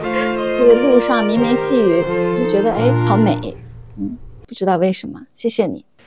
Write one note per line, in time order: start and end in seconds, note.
0.00 0.69 A3
0.00 1.36 F4
0.00 0.69 C5
0.00 0.36 F5
0.36 0.68 D#5
0.68 1.36 A#3
0.68 2.05 A#4
0.68 1.35 D5
1.35 2.04 D#3
1.35 2.05 G4
1.35 2.71 C5
2.05 2.73 F3
2.05 2.39 F4
2.05 2.72 A4
2.39 2.73 D#4
2.72 3.43 A#2
2.72 3.44 D4
2.72 3.40 F4
2.72 3.43 A#4